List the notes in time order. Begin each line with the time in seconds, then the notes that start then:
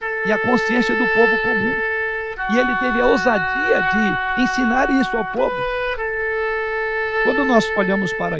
0.01 A4
2.37 F#4
5.38 B4
5.97 A4